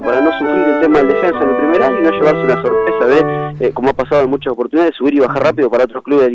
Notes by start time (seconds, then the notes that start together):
0.00 C#4 E4 E5 G5
0.41 D4 A4 D5 F#5
0.84 G4 B4 E5
0.91 G3
1.08 A3
1.31 B3 F#4 D5
1.75 G3 G4
2.16 E3 E5
2.63 A3 E4 A4 C#5
3.08 D3 F#4 D5